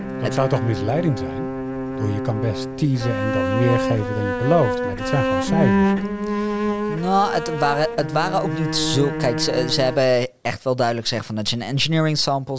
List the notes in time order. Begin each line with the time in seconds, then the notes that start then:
0.00 C3
3.00 C4
3.97 B3
4.99 C4
5.46 G3
5.99 G#3
6.98 A#3
7.98 D#3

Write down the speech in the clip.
Dat zou toch misleiding zijn? Door je kan best teasen en dan meer geven dan je belooft. Maar dit zijn gewoon cijfers. Nou, het waren, het waren ook niet zo. Kijk, ze, ze hebben echt wel duidelijk gezegd van het is een engineering sample.